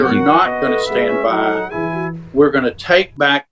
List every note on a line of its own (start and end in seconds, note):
0.00 0.44 F#3
0.00 0.85 F#4
0.00 0.42 A#4
0.00 0.43 F#5
0.42 0.65 B3
0.42 1.27 B4
0.42 0.86 D#5
0.65 0.86 A3
0.85 1.29 G#3
0.85 1.06 B3
0.85 1.27 E5
1.06 1.27 C#4
1.27 1.71 F#3
1.27 1.70 D#4
1.27 1.68 A4
1.27 1.70 F#5
1.68 2.17 E3
1.68 2.13 E4
1.68 1.90 G#4
1.68 2.12 G#5
1.92 2.14 F#4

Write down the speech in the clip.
are not going to stand by. We're going to take back